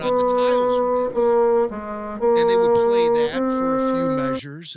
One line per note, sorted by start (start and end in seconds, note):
0.00 1.09 B3
1.14 1.68 A#3
1.70 2.19 G#3
2.19 3.28 A#3
3.32 4.39 C4